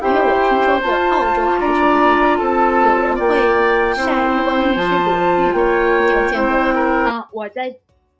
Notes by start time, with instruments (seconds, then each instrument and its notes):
0.00 bassoon E4, clarinet G4, oboe C5, flute G5
0.82 clarinet F4, bassoon F4, flute A5
1.59 bassoon D4, oboe D5, flute A#5
2.37 bassoon C4, oboe A4, flute A5
3.15 bassoon A#3, oboe D5, flute G5
3.96 bassoon C4, clarinet E4, oboe C5
4.75 bassoon F3, clarinet F4, flute A5
5.52 bassoon A#3, oboe C#5, flute G5
6.32 bassoon C4, clarinet E4, oboe C5
6.74 oboe A#4